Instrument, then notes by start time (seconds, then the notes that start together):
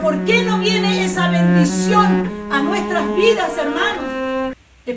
cello
0.00 F#3
1.16 F3
1.67 F#3
2.27 G#3
3.38 A#3
3.95 C4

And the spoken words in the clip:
¿por qué no viene esa bendición a nuestras vidas, hermanos? Es